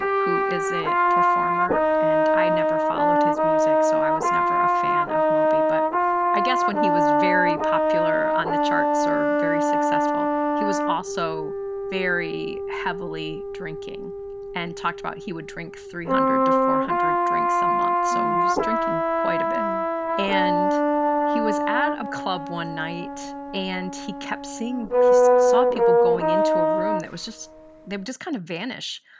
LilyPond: \new Staff \with { instrumentName = "trombone" } { \time 4/4 \tempo 4 = 71 g'4 f'4 dis'4. d'8 | dis'4 f'4 dis'4 f'4 | d'4 dis'4 d'2~ | d'4 g'2.~ |
g'2. c'4 | f'2 e'2 | d'2 cis'2~ | cis'4. b4 ais8 dis'4 | }